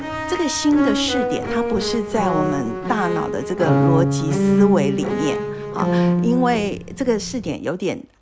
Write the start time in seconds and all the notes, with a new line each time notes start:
0.00 D#4
0.74 C#4
1.07 B3
1.46 A#3
1.79 G#3
2.17 F#3
2.88 G#3
3.63 C#3
4.31 G3
5.08 G#3
5.80 F3